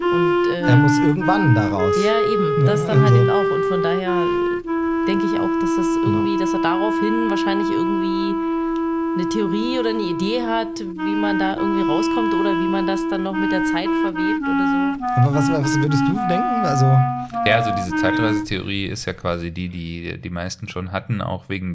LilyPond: \new Staff \with { instrumentName = "clarinet" } { \time 4/4 \tempo 4 = 104 f'4 d'4 dis'4 gis'4~ | gis'4 g'2 f'4 | e'1~ | e'1~ |
e'2. dis'4 | e'2. dis'4 | e'8 dis'8 cis'4 b8 cis'8 dis'8 cis'8 | b2 ais4 dis'4 | }